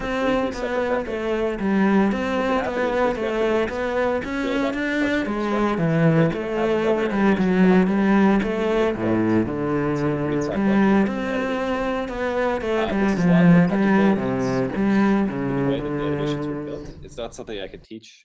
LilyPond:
\new Staff \with { instrumentName = "cello" } { \time 4/4 \tempo 4 = 114 c'4 b4 a4 g4 | c'4 b4 a4 b4 | cis'4 d'4 gis4 e4 | a4. g8 fis4 g4 |
a4 a,4 d2 | g4 c'2 b4 | a8 g8 f4 g4 c4 | g4 cis4 d2 | }